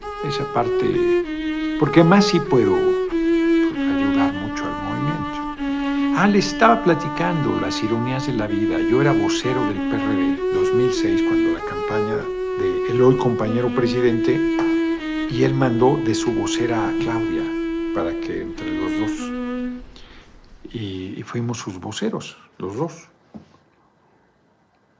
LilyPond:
\new Staff \with { instrumentName = "viola" } { \time 4/4 \tempo 4 = 97 gis'4 fis'8 f'8 dis'4 gis'4 | fis'4 e'4 cis'4 d'4~ | d'4 cis'4 d'2~ | d'4.~ d'16 e'4. d'8 cis'16~ |
cis'8. fis'4 e'4 gis'4 fis'16~ | fis'4.~ fis'16 b4 e'4~ e'16~ | e'16 dis'8 e'2.~ e'16~ | e'2 dis'4 b4 | }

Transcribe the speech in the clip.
Esa parte. Porque más sí puedo pues, ayudar mucho al movimiento. Ah, le estaba platicando las ironías de la vida. Yo era vocero del PRD 2006 cuando la campaña de el hoy compañero presidente, y él mandó de su vocera a Claudia para que entre los dos, y, fuimos sus voceros, los dos.